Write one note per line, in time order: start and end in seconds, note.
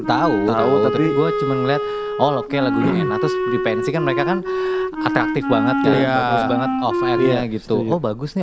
0.00 0.49 D#4
0.54 2.48 G#4
2.48 2.95 C#4
2.95 3.93 F#4
3.93 4.41 F4
4.41 4.90 F#4
4.91 5.38 D#4
5.38 6.09 C#4
6.09 6.21 C4
6.26 6.38 A#3
6.39 6.86 C4
6.86 7.35 F4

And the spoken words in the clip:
tahu Tahu, tapi, tapi- gue cuma ngeliat oh oke lagunya enak. Terus di pensi kan mereka kan atraktif banget kan Iya. bagus banget off airnya Iya, gitu. oh bagus nih